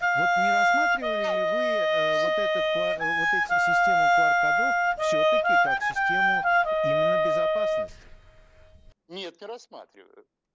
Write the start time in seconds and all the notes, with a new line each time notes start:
0.00 F5
1.01 D#5
2.98 G#5
3.48 F5
4.96 D#5
5.43 F5
5.65 G5
5.79 G#5
5.94 G5
6.43 F5
6.64 D#5